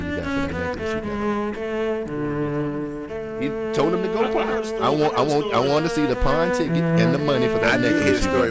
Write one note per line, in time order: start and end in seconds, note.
0.00 0.23 D4
0.23 0.49 C#4
0.52 0.77 B3
0.77 1.02 A3
1.02 1.54 G#3
1.55 2.06 A3
2.06 3.08 D3
3.08 5.63 A3
5.63 6.13 A#3
6.13 6.65 B3
6.68 7.18 E3
7.18 7.69 A3
7.70 8.20 D4
8.20 8.45 C4